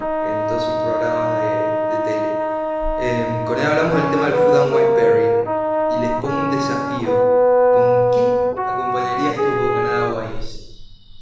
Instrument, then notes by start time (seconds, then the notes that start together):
trombone
0.00 D#4
3.91 C#4
4.30 B3
4.68 A#3
5.45 D#4
6.25 C#4
7.03 B3
8.56 F#4
9.36 G#4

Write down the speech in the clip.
en todos sus programas de, de tele. Eh, con ella hablamos del tema del Food and Wine Pairing y les pongo un desafío. ¿Con qué acompañarías tus bocanada wines?